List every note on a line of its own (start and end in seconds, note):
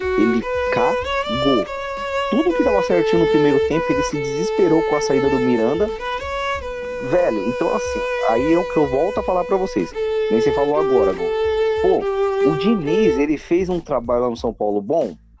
0.00 0.40 F#4
0.42 1.04 B4
1.04 1.23 C#5
1.23 1.64 D5
1.66 2.49 C#5
2.49 2.89 B4
2.89 3.70 A4
3.70 4.12 B4
4.13 5.99 A4
5.99 6.20 B4
6.20 6.61 C#5
6.61 9.92 B4
9.93 10.74 A4
10.74 11.16 G4
11.18 12.00 A4
12.00 12.82 G4
12.85 13.26 A4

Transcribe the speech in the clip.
Ele cagou. Tudo que tava certinho no primeiro tempo, ele se desesperou com a saída do Miranda. Velho, então assim, aí é o que eu volto a falar para vocês. Nem você falou agora, Gon. Pô, o Diniz, ele fez um trabalho lá no São Paulo bom?